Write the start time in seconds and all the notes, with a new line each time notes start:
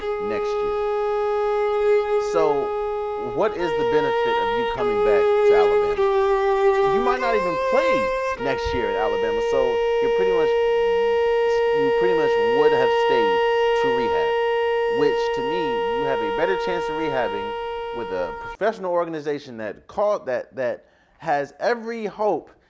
0.00 G#4
3.57 A#4
4.78 G#4
5.97 G4
7.17 C5
8.37 A#4